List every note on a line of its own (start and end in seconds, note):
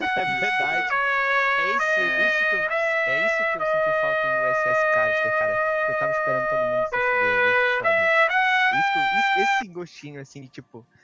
0.01 0.90 F#5
0.90 1.79 C#5
1.79 2.69 D#5
2.69 3.59 E5
3.59 6.92 D#5
6.92 7.81 B4
7.83 8.28 E5
8.29 8.73 F#5
8.73 9.62 G5